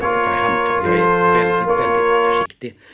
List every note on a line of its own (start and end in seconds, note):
0.00 0.82 A#3
0.00 2.46 F4
0.00 0.82 A#4
0.00 0.82 C#5
0.82 1.65 F3
0.82 1.64 A4
0.82 1.66 C5
1.64 2.46 A#3
1.64 2.46 A#4
1.64 2.46 C#5